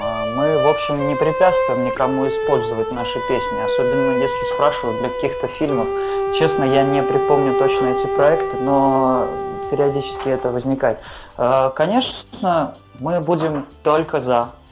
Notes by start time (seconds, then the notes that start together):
0.00 D5
0.98 C5
1.99 A4
2.95 B4
5.66 G4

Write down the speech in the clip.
Э, мы, в общем, не препятствуем никому использовать наши песни, особенно если спрашивают для каких-то фильмов. Честно, я не припомню точно эти проекты, но периодически это возникает. Э, конечно, мы будем только за,